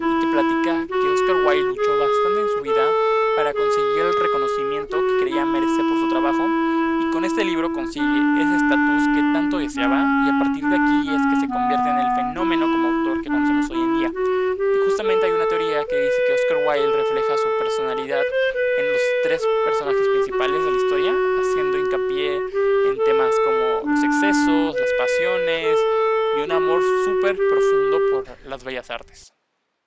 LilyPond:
\new Staff \with { instrumentName = "clarinet" } { \time 4/4 \tempo 4 = 68 e'4 fis'4 gis'4 a'4 | gis'4. fis'8 e'2~ | e'4 d'2 cis'4 | d'8 cis'8 b4 e'4 d'8 e'8 |
fis'8 g'8 a'4 b'4 a'4~ | a'8 b'16 c''16 b'4 a'8 g'8 fis'4~ | fis'4. g'8 a'4 d'4 | b'4 a'4 fis'4 g'4 | }